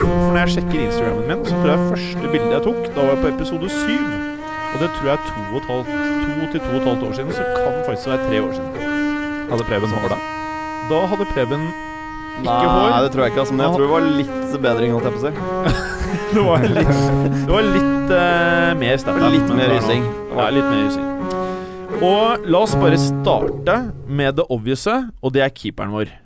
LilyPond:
\new Staff \with { instrumentName = "double bass" } { \time 4/4 \tempo 4 = 82 f4 ais4 f4 ais4 | c'4 d'4 dis'2 | d'4 c'4 b4 c'4 | d'4 dis'2.~ |
dis'4 c'4 gis4 cis'8 c'8 | ais8 gis8 fis4 gis4 cis4 | cis'4 c'4 cis'4 gis4 | cis'4 fis4 gis4 cis4 | }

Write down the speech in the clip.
for når jeg sjekker Instagrammen min, så tror jeg første bildet jeg tok, da var jeg på episode syv. Og det tror jeg er to, og et halvt, to til to og et halvt år siden, så kan det faktisk være tre år siden. Hadde Preben hår da? Da hadde Preben ikke Nei, hår. det tror jeg ikke. Altså, men jeg tror det var litt bedring, holdt jeg på å si. Det var litt, det var litt uh, mer Det stat var litt mer det er rysing. Ja, litt mer rysing Og la oss bare starte med det obviouse, og det er keeperen vår.